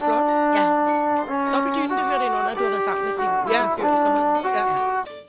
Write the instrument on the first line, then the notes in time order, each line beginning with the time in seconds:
trombone
0.00 D4
1.27 C#4
1.89 F#4
2.56 G4
3.17 F#4
3.46 E4
3.81 D4
4.43 F#4